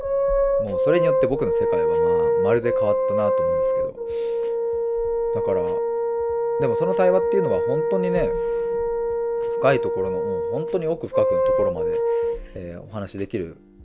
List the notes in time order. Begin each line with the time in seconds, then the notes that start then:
0.00 C#5
0.69 C5
1.32 A#4
2.62 C5
3.96 A#4
11.11 C5
11.75 A#4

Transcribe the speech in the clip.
もうそれによって僕の世界はまあまるで変わったなと思うんですけど。だからでもその対話っていうのは本当にね深いところのもう本当に奥深くのところまで、えー、お話しできる